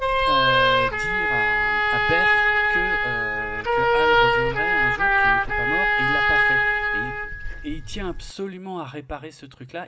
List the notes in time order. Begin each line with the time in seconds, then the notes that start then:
0.00 C5
0.91 G#4
3.65 A#4
4.54 G#4
4.98 G4
5.49 G#4